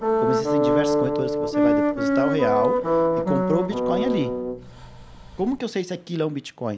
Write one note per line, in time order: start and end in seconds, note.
0.00 0.42 A3
0.42 1.51 D3
1.52 1.94 D4
1.94 2.37 C#4
2.37 2.81 B3
2.82 3.24 E3
3.24 3.68 F#3
3.69 4.56 B2